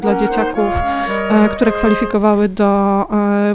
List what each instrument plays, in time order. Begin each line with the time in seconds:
0.00 bassoon A#3, clarinet C#4, oboe A#4, flute F#5
0.29 clarinet D#4, oboe C5
0.53 bassoon G#3, clarinet F4, oboe C#5, flute F5
0.81 clarinet C#4
1.06 bassoon G3, clarinet A#4, flute D#5
1.60 bassoon G#3, clarinet G#4, oboe C5